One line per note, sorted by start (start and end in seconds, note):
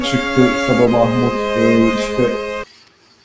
0.00 0.86 C#4
0.00 2.64 G#4
0.00 0.87 C#5
0.00 0.87 F5
0.87 2.64 G#3
0.87 2.63 C5
0.87 2.63 D#5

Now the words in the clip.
çıktı Sabah Mahmut e, işte